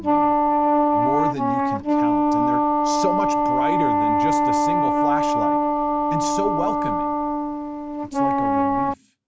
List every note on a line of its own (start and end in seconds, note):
0.00 1.34 D4
1.34 1.78 C#4
1.80 8.07 D4
8.08 8.94 C#4